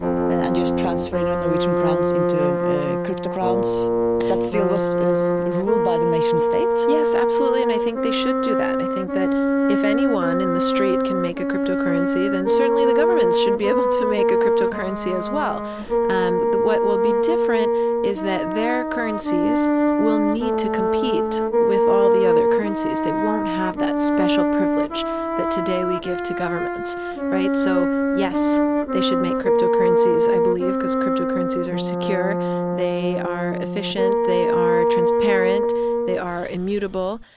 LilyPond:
\new Staff \with { instrumentName = "bassoon" } { \time 4/4 \tempo 4 = 53 f,4 f2 ais,4 | f4 ais2 c'4 | cis'4 c'4 cis'4 ais4 | b8 ais8 gis4 ais2 |
dis'4 d'4 a4 ais4 | dis'4 d'4 e'4 f'4 | cis'4 d'8 c'8 ais4 c'4 | f2 ais2 | }